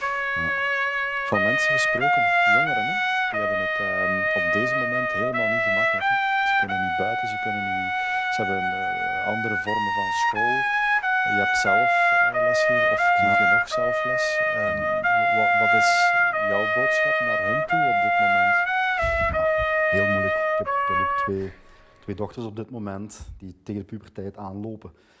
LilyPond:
\new Staff \with { instrumentName = "trumpet" } { \time 4/4 \tempo 4 = 90 cis''2 dis''4 f''4 | fis''4 dis''2. | e''4 g''4 fis''2~ | fis''2~ fis''8 ais''4 gis''8~ |
gis''8 fis''4 f''4 dis''4 f''8~ | f''8 dis''2 f''4.~ | f''8 dis''2 f''4. | fis''8 e''8 dis''2 cis''4 | }